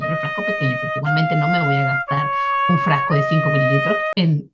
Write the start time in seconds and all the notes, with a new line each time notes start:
0.00 D#5
1.04 F5
2.07 C#5
3.09 D#5